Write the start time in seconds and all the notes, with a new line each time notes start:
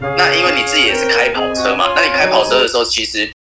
0.00 C#3 G#4 C#5 F5
0.44 C#4
0.87 C4 A#4 G5
1.12 A#3
1.31 C4 G#4 D#5 G#5
1.57 F#4
1.76 C#4 F4 C#5
2.21 F#3 D#4
2.45 G#3 C5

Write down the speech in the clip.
那因为你自己也是开跑车嘛，那你开跑车的时候，其实